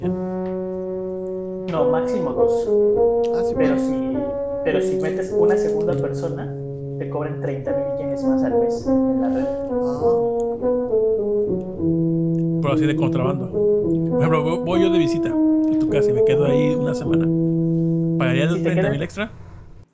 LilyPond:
\new Staff \with { instrumentName = "tuba" } { \time 4/4 \tempo 4 = 102 fis2. b4 | ais8 gis8 ais4 c'4 cis'4 | fis4 gis4 cis2~ | cis4 cis'4 c'8 ais8 c'4 |
cis'8 b8 ais4 b8 a8 gis8 fis8 | e4. dis8 e8 fis8 gis8 e8 | b4 e'4 dis'4 gis8 a8 | b4 e2. | }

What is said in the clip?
ya. No, máximo dos. Ah, sí, Pero pues. si, pero si metes una segunda persona, te cobran 30 mil yenes más al mes en la renta. Ah. Pero así de contrabando. Por ejemplo, voy- yo de visita a tu casa y me quedo ahí una semana. ¿Pagaría los Si te 30 mil extra?